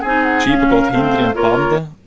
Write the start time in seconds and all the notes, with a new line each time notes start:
0.00 C4 D#4 G#4 G#5
0.23 F#5
0.47 C#4 F5
0.69 A#4
0.91 A3 C4 C5
1.33 A#3 F4 A#4 C#5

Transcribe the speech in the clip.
Die Scheibe geht hinter ihm Bande